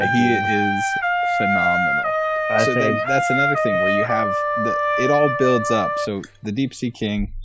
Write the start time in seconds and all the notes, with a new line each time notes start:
0.00 G5
1.02 F5
2.03 D#5
3.06 F5
3.54 D#5
4.07 D5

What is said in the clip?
that. he dude. is phenomenal. I so think then that's another thing where you have the it all builds up. So the Deep Sea King